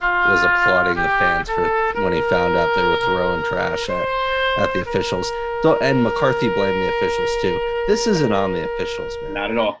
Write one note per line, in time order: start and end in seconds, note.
0.00 0.95 F4
0.95 1.43 G4
1.47 1.94 A4
1.94 3.88 A#4
3.88 4.84 C5
4.85 9.68 A#4